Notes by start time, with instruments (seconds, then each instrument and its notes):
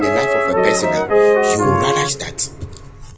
0.00 tuba C#4, trombone G#4, horn C#5, trumpet E5
0.52 tuba F#3, trombone A4, trumpet D#5
0.79 trombone D#4, horn C5, trumpet E5
0.94 horn A#4, trumpet F#5
1.07 tuba G#3, trombone G#4, horn C5, trumpet D#5
1.35 trombone F#4
1.58 tuba C#3, trombone F4, horn G#4, trumpet C#5